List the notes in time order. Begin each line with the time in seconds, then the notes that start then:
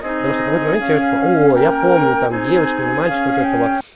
0.00 C4 D#4 G#4 D#5
0.79 C#4 F5
1.53 A#3 A#4 G5
2.28 C4 D#4 G#4 G#5
3.05 C#4 F5
3.43 G5